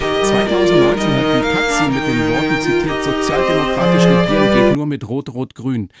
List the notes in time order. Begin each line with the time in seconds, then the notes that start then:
0.00 D#3 G4 A#4 D#5
0.22 G3
0.47 A#3 F4 D5
0.71 G#3
0.96 G3 D#4 D#5
1.19 D#3
1.42 A#3 F5
1.68 D4
1.88 D#3 D#4 G5
2.63 F4
2.85 D#4 G4 D#5
3.30 C4 C5
3.78 F3 G#4 D5
4.27 G3 G4 B4
4.53 F4